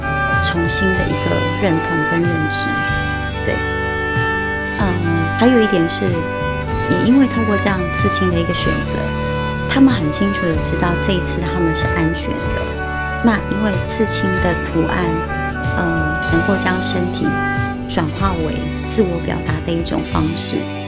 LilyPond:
\new Staff \with { instrumentName = "oboe" } { \time 4/4 \tempo 4 = 108 g'4 a'4 b'4 a'4 | g'2 a'2~ | a'4 g'2 b'4 | a'8. b'16 cis''4 d''4 cis''4 |
b'2 cis''4 b'4~ | b'8 a'4. b'4 fis'4 | b'4 a'4. b'8 a'8 g'8 | fis'2. g'4 | }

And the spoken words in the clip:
重新的一个认同跟认知。对，嗯，还有一点是。也因为透过这样刺青的一个选择，他们很清楚的知道这一次他们是安全的。那因为刺青的图案，呃，能够将身体转化为自我表达的一种方式。